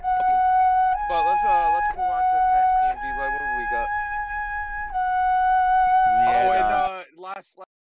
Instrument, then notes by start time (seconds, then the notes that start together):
flute
0.00 F#5
0.94 G#5
1.95 F#5
2.94 G#5
4.90 F#5